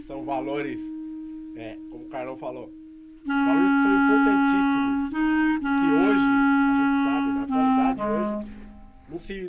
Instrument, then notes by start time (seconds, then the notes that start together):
clarinet
0.00 D#4
3.26 C#4
5.11 D#4
5.61 C#4
7.48 C4
7.95 G#3